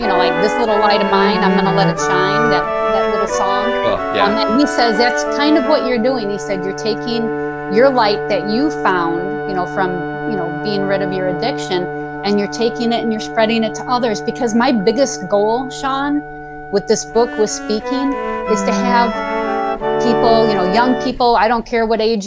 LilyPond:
<<
  \new Staff \with { instrumentName = "clarinet" } { \time 4/4 \tempo 4 = 91 b'4 cis''2 fis''4 | e''4 d''4 e''4 fis''4 | e''4 fis''2.~ | fis''1~ |
fis''1~ | fis''1~ | fis''1 | e''2 d''2 | }
  \new Staff \with { instrumentName = "flute" } { \time 4/4 fis'8 gis'8 a'2 d''4~ | d''8 cis''8 b'4 a'2~ | a'1~ | a'1~ |
a'1~ | a'1~ | a'2. b'4~ | b'4 a'8 g'8 fis'2 | }
  \new Staff \with { instrumentName = "trombone" } { \time 4/4 d'4 e'4 fis'8 g'8 a'4~ | a'4 fis'8 g'8 fis'8 e'4 d'8~ | d'8 cis'8 d'2.~ | d'1~ |
d'1~ | d'1~ | d'1~ | d'4 cis'4 a2 | }
  \new Staff \with { instrumentName = "cello" } { \time 4/4 b4 a8 g8 fis8 e8 d4 | a4 b4 cis'4 d'4 | a4 d2.~ | d1~ |
d1~ | d1~ | d2 d'8 cis'8 b8 a8 | g4 a4 d2 | }
>>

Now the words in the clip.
you know, like this little light of mine, I'm going to let it shine, that, that little song. Yeah. Um, and he says, that's kind of what you're doing. He said, you're taking your light that you found, you know, from, you know, being rid of your addiction and you're taking it and you're spreading it to others. Because my biggest goal, Sean, with this book with speaking is to have people, you know, young people, I don't care what age